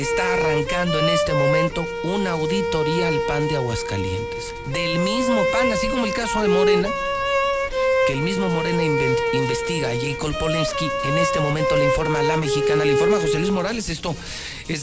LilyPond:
\new Staff \with { instrumentName = "violin" } { \time 4/4 \tempo 4 = 140 ais'4. c''8 d''4 c''4 | ais'1~ | ais'2. c''4~ | c''2~ c''8 ais'8 gis'4 |
cis''2 c''4 ais'4~ | ais'1 | dis''4 cis''2 c''4 | ais'4 gis'2. | }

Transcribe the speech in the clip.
está arrancando en este momento una auditoría al PAN de Aguascalientes. Del mismo PAN, así como el caso de Morena, que el mismo Morena investiga a Jacob Polensky, en este momento le informa a la mexicana, le informa a José Luis Morales, esto es